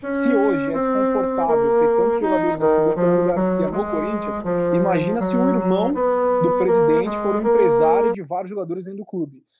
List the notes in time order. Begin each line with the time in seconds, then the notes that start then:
0.02 C#4
0.73 C4
1.46 A#3
2.21 D#4
2.59 D#3
2.95 F3
3.35 F#3
3.71 G#3
4.43 F3
5.19 F#3
5.94 B3
6.66 A#3
7.04 G#3
7.43 A#3